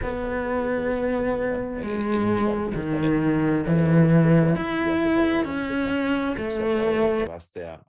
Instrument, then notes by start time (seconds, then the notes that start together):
cello
0.02 B3
1.82 G#3
2.74 D#3
3.66 E3
4.55 E4
5.44 C#4
6.37 A3